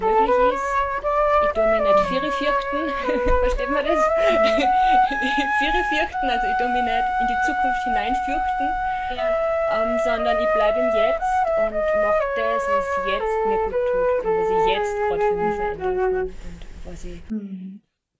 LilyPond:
\new Staff \with { instrumentName = "flute" } { \time 4/4 \tempo 4 = 118 a'8 b'8 cis''4 d''4 e''8 d''8 | cis''2 b'4 cis''8 dis''8 | e''4 fis''4 gis''2 | fis''1~ |
fis''2 e''2 | dis''4 e''4 fis''8 e''8 dis''4 | cis''2 a'4 b'4 | a'4 gis'2 fis'4 | }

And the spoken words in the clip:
möglich ist. Ich tue mich nicht mhm. vier fürchten, versteht man das? Mhm. fürchten, also ich tue mich nicht in die Zukunft hinein fürchten, ja. ähm, sondern ich bleibe im Jetzt und mache das, was jetzt mir gut tut und was ich jetzt gerade für mich mhm. verändern kann und was ich, mhm.